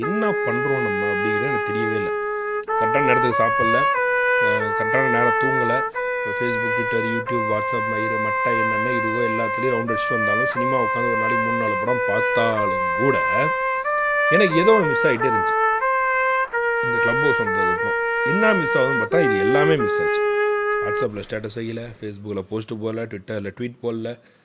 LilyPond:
\new Staff \with { instrumentName = "trumpet" } { \time 4/4 \tempo 4 = 91 gis'1 | a'4 cis''4 b'4 a'4~ | a'4 b'2 c''4~ | c''2. d''4 |
c''2 b'4 c''4~ | c''4 d''4 c''8 ais'8 a'4 | c''4 ais'4. a'8 ais'4~ | ais'4 g'4 gis'2 | }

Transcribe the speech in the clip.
என்ன பண்ணுறோம் நம்ம அப்படிங்கிறது எனக்கு தெரியவே இல்லை. கரெக்டான நேரத்துக்கு சாப்பிடல. கரெக்டான நேரம் தூங்கலை. இப்போ ஃபேஸ்புக் ட்விட்டர் யூடியூப் வாட்ஸ்அப் மயிறு மட்டை என்னென்ன இருக்கோ எல்லாத்துலேயும் ரவுண்ட் அடிச்சுட்டு வந்தாலும் சினிமா உட்காந்து ஒரு நாளைக்கு மூணு நாலு படம் பார்த்தாலும் கூட எனக்கு ஏதோ ஒன்று மிஸ் ஆகிட்டே இருந்துச்சு. இந்த க்ளப் ஹவுஸ் வந்ததுக்கப்புறம் என்ன மிஸ் ஆகுதுன்னு பார்த்தா இது எல்லாமே மிஸ் ஆச்சு. வாட்ஸ்அப்பில் ஸ்டேட்டஸ் வைக்கல ஃபேஸ்புக்கில் போஸ்ட்டு போடல ட்விட்டரில் ட்வீட் போடல